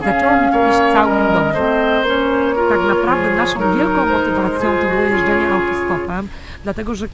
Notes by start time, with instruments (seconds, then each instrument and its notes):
0.00 clarinet C#4, bassoon C#4, oboe G#4, flute F5
0.52 bassoon A#3, oboe C#5
1.03 bassoon G3, oboe A#4, flute D#5
1.53 bassoon A3, clarinet C4, oboe C5
2.02 bassoon A#3, clarinet C#4, flute C#5
2.55 clarinet F4, oboe A#4
3.07 bassoon F3, oboe G#4
3.56 bassoon F#3, clarinet D#4, oboe A#4
4.08 bassoon G#3, flute C5
4.59 clarinet F4, oboe G#4
4.86 clarinet F#4
5.08 bassoon C#3, clarinet F4, flute C#5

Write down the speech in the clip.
zaczęło mi to iść całkiem dobrze tak naprawdę naszą wielką motywacją to było jeżdżenie autostopem, dlatego że